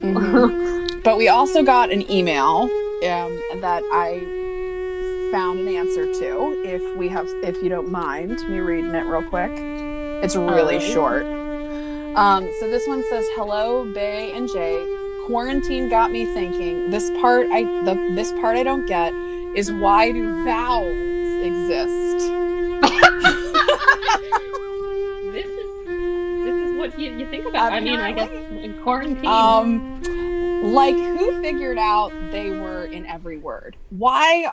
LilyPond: \new Staff \with { instrumentName = "viola" } { \time 4/4 \tempo 4 = 58 f'4 fis'4 gis'4 ais'8 gis'8 | fis'1 | e'4 d'2. | a'4 g'2 f'4~ |
f'2. e'4 | f'2. g'4~ | g'4 f'4 dis'2 | c'4 f'2 dis'4 | }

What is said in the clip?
Mhm. But we also got an email um, that I found an answer to. If we have, if you don't mind me reading it real quick, it's really Alright. short. Um, so this one says, "Hello, Bay and Jay. quarantine got me thinking. This part I the this part I don't get is why do vowels exist? this is this is what you, you think about. I mean, I guess in quarantine. Um like who figured out they were in every word? Why